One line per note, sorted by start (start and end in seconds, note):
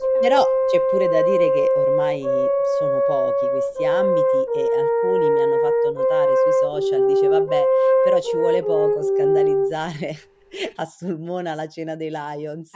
0.00 2.21 C5
2.21 3.71 C#5
3.75 4.47 C5
4.47 5.95 A#4
5.95 6.70 C5
6.73 7.47 G4
7.47 8.22 C5
8.24 8.62 A#4
8.62 8.98 G#4
8.98 9.73 G4